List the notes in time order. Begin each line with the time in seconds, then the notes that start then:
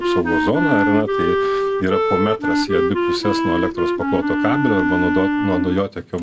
0.00 F4
0.23 D#4
0.51 D4
1.05 G4
1.87 A4
2.39 D4
2.67 G4
2.92 F4
3.20 E4
3.74 F4
3.98 C#4
4.21 D4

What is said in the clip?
apsaugos zona ne tai yra po metras į abi puses nuo elektros pakloto kabelio arba nuo do nuo dujotiekio